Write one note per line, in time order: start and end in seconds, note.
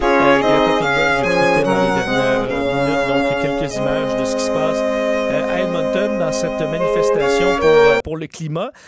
0.00 0.41 C#4
0.00 0.40 F4
0.00 1.63 G#4
0.00 0.41 C#5
0.41 0.82 C4
0.41 0.82 D#4
0.41 0.82 D#5
0.82 1.23 C#4
0.82 2.04 C#4
0.82 1.23 F5
1.23 1.65 F3
1.23 1.64 G#5
1.64 2.05 F#3
1.64 2.05 A#4
1.64 2.46 F#5
2.04 2.46 G#3
2.04 2.46 C4
2.04 6.77 G#4
2.47 3.73 C#3
2.47 3.70 C#4
2.47 3.69 F5
3.69 7.20 G#3
3.69 6.79 C4
3.69 7.19 D#5
6.77 7.58 G#4
6.77 7.18 C5
7.19 7.61 C#4
7.19 8.00 C#5
7.19 7.60 F5
7.58 8.00 A#3
7.58 7.99 A#4
7.58 8.00 G5